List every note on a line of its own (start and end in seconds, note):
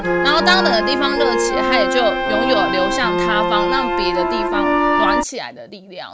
0.00 0.38 F3
0.00 2.26 F4
0.00 0.38 G#4
0.00 1.49 G#5
0.38 0.75 G3
0.38 0.75 A#4
0.76 1.14 G#3
0.76 4.51 C5
1.14 1.51 A#3
1.49 2.22 C4
1.49 2.99 G5
2.22 2.97 C3
2.22 3.01 E4
3.01 3.75 F3
3.01 5.23 F4
3.01 4.50 A5
3.75 4.13 F4
4.13 4.51 E4
4.50 5.23 D4
4.50 5.23 D5
4.50 5.23 A#5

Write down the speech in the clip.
然后当冷的地方热起来，它也就拥有流向他方，让别的地方暖起来的力量。